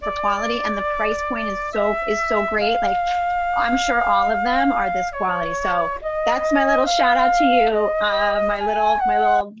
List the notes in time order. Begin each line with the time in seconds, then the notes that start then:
0.01 D5
1.72 E5
2.59 F5
5.12 C#5
6.01 D#5
6.85 F5
7.71 D#5
8.58 G#5
8.99 F#5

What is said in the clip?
for quality and the price point is so is so great like i'm sure all of them are this quality. So that's my little shout out to you uh, my little my little